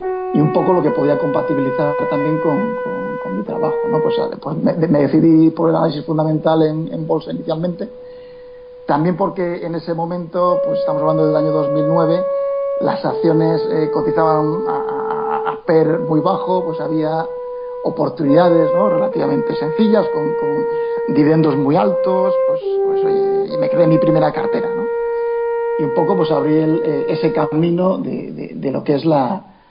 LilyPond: \new Staff \with { instrumentName = "horn" } { \time 4/4 \tempo 4 = 69 fis'4 b'2. | ais'4 b'2.~ | b'1 | cis''2. a'4~ |
a'2 b'2~ | b'4 c''4 ais'2~ | ais'4 c''4 g'4 c''4 | ais'1 | }